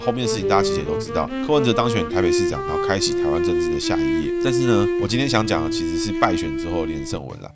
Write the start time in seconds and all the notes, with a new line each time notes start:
0.00 A#3
0.21 A3
0.40 G3
0.85 A3
1.07 A#3
1.28 C4
1.52 A3
1.69 A#3
2.10 F4
2.54 G4
2.97 F4
3.82 E4
4.23 F4
5.10 E4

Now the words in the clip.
后面的事情大家其实也都知道，柯文哲当选台北市长，然后开启台湾政治的下一页。但是呢，我今天想讲的其实是败选之后连胜文了。